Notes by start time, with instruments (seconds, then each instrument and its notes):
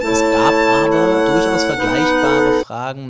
0.00 bassoon A3, clarinet E4, horn C#5, violin A5
0.91 violin F#5
1.76 bassoon B3, clarinet D#4, horn B4
2.21 horn A4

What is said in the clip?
Es gab aber durchaus vergleichbare Fragen